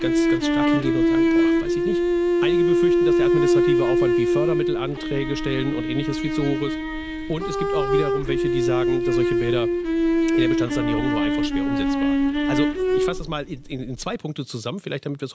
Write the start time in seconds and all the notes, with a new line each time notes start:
0.00 E4
0.40 D4
0.83 E4
1.64 F4
4.96 D#4
7.40 G4
8.26 F4
9.84 E4
10.68 D4
11.50 C#4
12.33 D4
12.75 F#4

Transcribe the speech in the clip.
ganz, ganz stark hingehen und sagen, boah, weiß ich nicht. Einige befürchten, dass der administrative Aufwand wie Fördermittelanträge stellen und ähnliches viel zu hoch ist. Und es gibt auch wiederum welche, die sagen, dass solche Bäder in der Bestandssanierung nur einfach schwer umsetzbar. Also ich fasse das mal in, in, in zwei Punkte zusammen, vielleicht damit wir es